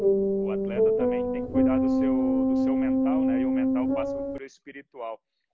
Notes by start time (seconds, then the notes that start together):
0.00 G3
0.75 A3
0.98 B3
1.54 C4
3.88 C#4